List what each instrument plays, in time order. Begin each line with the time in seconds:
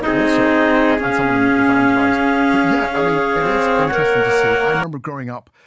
0.00 cello C4, clarinet D#4 D#5, trumpet G#4
0.98 cello C#4, clarinet C#4 F5
2.92 clarinet G#4, trumpet C#5
3.41 cello C4
3.87 cello A#3, clarinet A#4 F#5